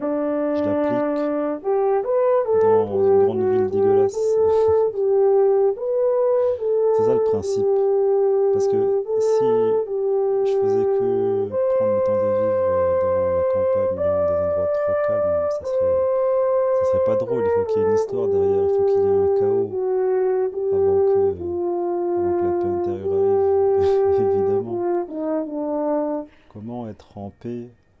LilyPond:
\new Staff \with { instrumentName = "horn" } { \time 4/4 \tempo 4 = 73 d'2 g'8 b'8 a'8 g'8 | fis'8 g'8 a'4 g'4 b'4 | a'4 g'2 a'4 | g'2 c''2~ |
c''4 d''2 c''4~ | c''4 ais'8 a'8 g'2 | fis'4 g'4 f'2 | g'2 f'8 dis'8 d'4 | }